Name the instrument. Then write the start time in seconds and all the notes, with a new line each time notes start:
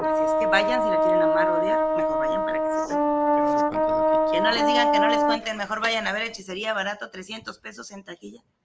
trombone
0.00 D#4
2.88 D4
3.72 D#4
4.57 D4